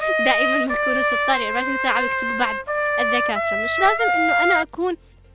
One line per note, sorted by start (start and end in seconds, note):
0.00 0.66 D#5
0.69 1.33 D5
1.33 2.65 C5
2.66 3.32 D5
3.34 3.98 E5
3.98 4.63 F5